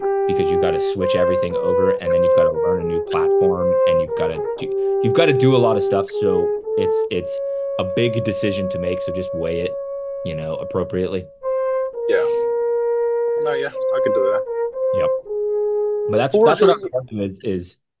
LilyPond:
\new Staff \with { instrumentName = "horn" } { \time 4/4 \tempo 4 = 118 g'2 c''4 b'4 | c''4 ais'8 gis'8 g'4 c''4 | ais'8 gis'16 ais'16 g'2. | gis'4 a'4 cis''2~ |
cis''1~ | cis''2~ cis''8 c''4 ais'8~ | ais'2. c''4~ | c''8 ais'8 c''4 gis'2 | }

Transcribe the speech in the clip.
because you've got to switch everything over and then you've got to learn a new platform and you've got to do you've got to do a lot of stuff. So it's it's a big decision to make so just weigh it you know appropriately. Yeah. No yeah i can do that. Yep. But that's or that's what i'm is, is